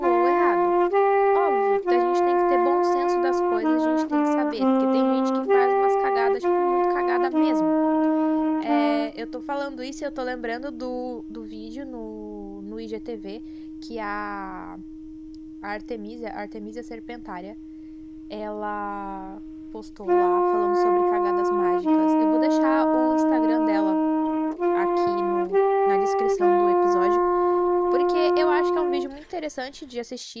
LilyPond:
\new Staff \with { instrumentName = "saxophone" } { \time 4/4 \tempo 4 = 66 f'4 g'4 f'2 | dis'8 d'8 c'4 g'4 f'4 | dis'4. d'8 dis'2~ | dis'1~ |
dis'1~ | dis'2 f'2 | dis'2. f'4 | g'4 f'2. | }